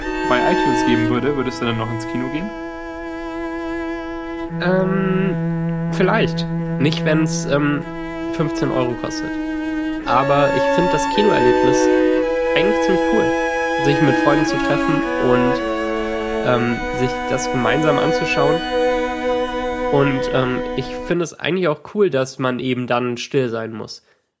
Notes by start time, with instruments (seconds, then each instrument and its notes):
0.00 cello D#4, viola F#4, violin B4 A5
1.09 viola E4, cello E4, violin G#5
4.49 cello E3
7.82 cello E4
8.90 cello D#4
10.04 cello C#4, violin C#5 A5
11.12 cello D#4, viola F#4, violin B4
12.21 cello E4, viola E4, violin G#5
13.90 cello D#4
14.45 cello C#4, violin C#5
15.03 cello B3
15.58 cello A3, violin F#5
16.66 cello B3, viola D#4, violin B4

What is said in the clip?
bei iTunes geben würde, würdest du dann noch ins Kino gehen? Ähm, vielleicht. Nicht, wenn es ähm, 15 Euro kostet. Aber ich finde das Kinoerlebnis eigentlich ziemlich cool. Sich mit Freunden zu treffen und ähm, sich das gemeinsam anzuschauen. Und ähm, ich finde es eigentlich auch cool, dass man eben dann still sein muss.